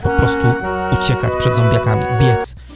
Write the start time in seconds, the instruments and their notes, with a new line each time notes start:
0.00 bassoon A#3, clarinet C#4, oboe F#4, flute F#5
0.60 bassoon F#3, clarinet F#4, oboe A#4
1.24 bassoon B3, oboe B4, flute D#5
1.53 flute E5
1.86 oboe C#5, flute F#5
2.17 bassoon A#3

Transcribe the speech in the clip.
po prostu uciekać przed zombiakami, biec